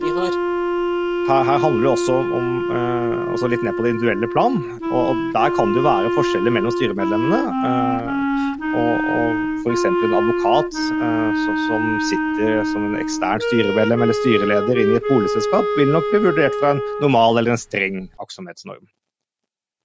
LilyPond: \new Staff \with { instrumentName = "clarinet" } { \time 4/4 \tempo 4 = 112 f'1~ | f'1~ | f'4 e'4 f'2~ | f'4 e'4 c'4 cis'4 |
dis'2 f'2 | dis'1~ | dis'4 ais'4 gis'4. g'8 | gis'1 | }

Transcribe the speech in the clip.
de har. Her, her handler det også om eh, altså litt ned på det individuelle plan. Og, og, Der kan det jo være forskjeller mellom styremedlemmene. Eh, og, og F.eks. en advokat eh, så, som sitter som en ekstern styremedlem eller styreleder inn i et boligselskap, vil nok bli vurdert fra en normal eller en streng aktsomhetsnorm.